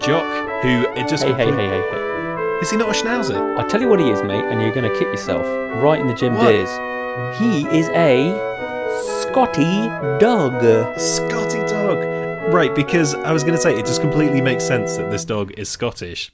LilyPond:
<<
  \new Staff \with { instrumentName = "trumpet" } { \time 4/4 \tempo 4 = 126 d''4 e''4 fis''4 d''4~ | d''4 c''4 b'4 a'4 | g'4 d''2 e''4~ | e''4 dis''2. |
e''4 fis''2 gis''4~ | gis''4 fis''4. e''4.~ | e''2. fis''4 | dis''4 e''2. | }
  \new Staff \with { instrumentName = "horn" } { \time 4/4 a'2. b'4~ | b'4. a'4 g'4 fis'8 | d'4 g'4 b'4 c''4 | a'4 b'2~ b'8 a'8 |
gis'4 cis''4 b'2~ | b'8 cis''16 dis''16 cis''4 b'4 gis'4~ | gis'2 a'4 fis'4~ | fis'4 g'2. | }
  \new Staff \with { instrumentName = "trombone" } { \time 4/4 fis'4 e'4 d'8 e'8 fis'4 | e'2 d'8 e'8 a8 d'16 c'16 | b4 d'4 g'2 | fis'8 e'8 fis'2. |
e'2 dis'4 e'4~ | e'2 dis'4 b4~ | b2 cis'2 | b1 | }
  \new Staff \with { instrumentName = "tuba" } { \time 4/4 d'4 cis'4 d'8 cis'8 b8 a8 | gis8 e8 a4 b8 c'8 d'4 | g4 b4 g4 c'4~ | c'4 b2 b,4 |
cis'8 b8 a4 b8 a8 gis8 fis8 | e4 a4 b4 e4~ | e2 a4 ais4 | b4 e2. | }
>>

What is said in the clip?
Jock, who it just. Hey, hey, hey, hey, hey. Is he not a schnauzer? I tell you what he is, mate, and you're going to kick yourself right in the Jim Deers. He is a Scotty dog. Scotty dog. Right, because I was going to say it just completely makes sense that this dog is Scottish,